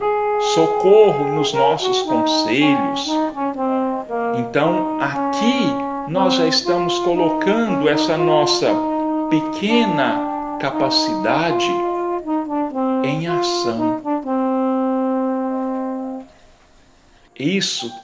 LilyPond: \new Staff \with { instrumentName = "saxophone" } { \time 4/4 \tempo 4 = 118 gis'2. ais'8 fis'8 | dis'4 cis'4 dis'8 cis'8 c'4 | ais4 dis'4 cis'2 | c'4 f'4 dis'4 cis'8 dis'8 |
f'4 dis'2 d'4~ | d'4 dis'4. f'4. | dis'8 d'8 c'4 f'4 dis'8 d'8 | c'1 | }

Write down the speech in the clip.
socorro nos nossos conselhos. Então, aqui nós já estamos colocando essa nossa pequena capacidade em ação. Isso,